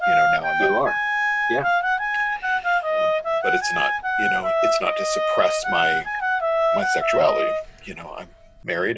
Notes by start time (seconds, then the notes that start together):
0.00 F5
0.42 G5
0.84 G#5
1.62 F5
1.81 F#5
1.98 G#5
2.41 F#5
2.63 F5
2.81 D#5
3.23 E5
3.42 F#5
3.61 G#5
4.02 F#5
4.42 E5
4.82 D#5
5.62 F#5
6.04 G#5
6.20 F#5
6.40 E5
6.80 F#5
7.00 E5
7.23 D#5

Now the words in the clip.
you know now I'm a You are. But it's not you know it's not to suppress my my sexuality you know i'm married